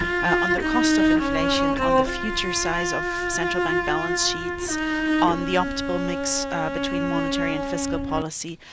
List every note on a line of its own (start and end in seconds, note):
0.00 0.59 F4
0.60 1.19 D#4
1.19 1.77 C#4
1.77 2.05 C4
2.05 4.67 F4
4.67 5.26 D#4
5.30 8.22 C#4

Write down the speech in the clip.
Uh, on the cost of inflation, on the future size of central bank balance sheets, on the optimal mix uh, between monetary and fiscal policy.